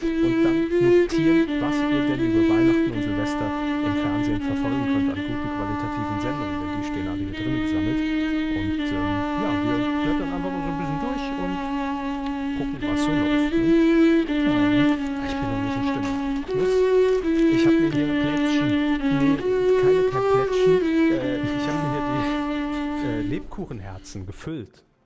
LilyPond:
\new Staff \with { instrumentName = "viola" } { \time 4/4 \tempo 4 = 82 e'4 f'8 e'8 d'4 e'4 | d'2 cis'4 d'4~ | d'2 dis'2 | d'2 cis'2~ |
cis'4. d'4 e'4 d'8~ | d'8 cis'2 fis'4 e'8~ | e'8 d'4. cis'8 fis'4 g'8 | fis'8 e'8 d'2. | }